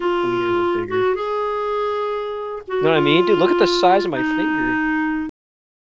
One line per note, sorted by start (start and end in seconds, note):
0.00 0.88 F4
0.88 1.15 F#4
1.15 2.62 G#4
2.67 2.93 F#4
2.93 4.11 F4
4.12 5.29 D#4